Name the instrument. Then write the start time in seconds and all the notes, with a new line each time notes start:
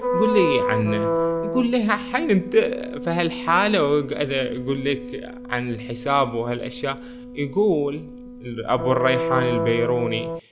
bassoon
0.00 B3
0.83 E3
1.65 B3
8.77 E3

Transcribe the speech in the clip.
قول لي عنه. يقول لها حين أنت في هالحالة وقاعد أقول لك عن الحساب وهالأشياء. يقول ابو الريحان البيروني